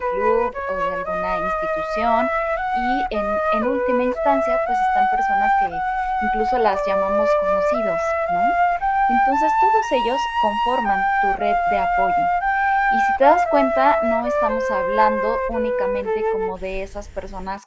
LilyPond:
\new Staff \with { instrumentName = "flute" } { \time 4/4 \tempo 4 = 116 b'4 cis''4 dis''2 | e''4 fis''4 dis''4 b'4 | e''4 fis''4 g''4 fis''4~ | fis''4 d''2 e''4 |
f''4 g''4 a''4 ais''4~ | ais''4 g''4 f''2 | g''4. f''8 e''4. d''8 | c''2 b'4 a'4 | }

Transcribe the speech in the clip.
club o de alguna institución y en, en última instancia pues están personas que incluso las llamamos conocidos, ¿no? Entonces todos ellos conforman tu red de apoyo. Y si te das cuenta, no estamos hablando únicamente como de esas personas